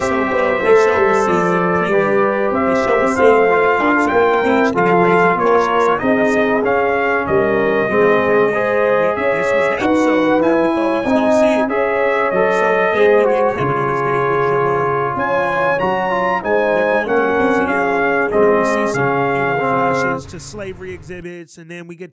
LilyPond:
<<
  \new Staff \with { instrumentName = "trumpet" } { \time 4/4 \tempo 4 = 95 e''2 d''2 | e''4 f''4. g''4 f''8~ | f''8 cis''4 dis''4 f''4 dis''8~ | dis''2~ dis''8 e''4 fis''8~ |
fis''8 gis''2 e''4 dis''8~ | dis''4 cis''2. | gis''4 ais''4 gis''4 fis''4 | f''4 dis''4 f''2 | }
  \new Staff \with { instrumentName = "horn" } { \time 4/4 c''2. b'4 | c''2 ais'16 a'16 ais'4 a'8~ | a'8 ais'4 gis'2 ais'8~ | ais'8 gis'4 c''4 cis''4 b'8~ |
b'4 cis''8 dis''4 cis''4.~ | cis''8 c''4 gis'2~ gis'8 | cis''2 c''4 ais'4 | gis'1 | }
  \new Staff \with { instrumentName = "trombone" } { \time 4/4 g'4 a'2 g'4~ | g'4 c'8 f'4. e'8 f'8~ | f'4. dis'4 cis'4.~ | cis'8 c'4 gis'2 fis'8~ |
fis'8 e'4 dis'4 gis'4 a'8~ | a'8 gis'8 fis'8 f'2~ f'8~ | f'4 fis'8 f'8 dis'4 cis'4~ | cis'4 c'4 cis'4 c'4 | }
  \new Staff \with { instrumentName = "tuba" } { \time 4/4 c'8 b8 a8 g8 f4 g4 | c'8 ais16 c'16 a4 d'8 ais8 c'8 f8~ | f8 ais4 c'4 cis'4 g8~ | g8 gis2 cis'4 dis'8~ |
dis'8 e'4 c'4 cis'4 fis8~ | fis8 gis4 cis2~ cis8 | cis'4 fis4 gis4 ais8 c'8 | cis'4 gis4 cis2 | }
>>